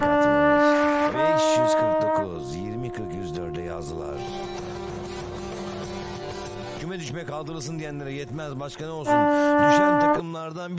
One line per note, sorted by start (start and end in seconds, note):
0.00 1.13 D4
1.13 2.26 D#4
2.26 9.05 F4
9.05 10.18 D4